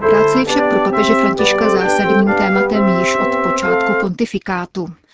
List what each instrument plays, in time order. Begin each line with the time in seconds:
0.00 tuba A3, trombone E4, horn A4, trumpet C5
0.45 tuba B3, trombone D4, horn G4, trumpet D5
0.89 tuba C4, trombone C4, trumpet E5
1.36 tuba G3, trombone B3, trumpet D5
1.59 tuba A3, trombone C4
1.79 tuba B3, trombone D4, trumpet G5
2.02 tuba A3, trombone C4
2.26 tuba B3, trombone D4, trumpet F5
2.48 tuba G3, trombone B3
2.72 tuba C4, trombone C4, trumpet E5
3.17 tuba B3
3.61 tuba A3, horn A4, trumpet F5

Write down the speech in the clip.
Práce je však pro papeže Františka zásadním tématem již od počátku pontifikátu.